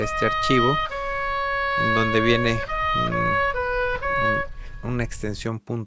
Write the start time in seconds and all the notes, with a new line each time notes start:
0.00 D#5
0.90 C#5
2.68 D#5
3.10 C#5
3.54 B4
4.01 C#5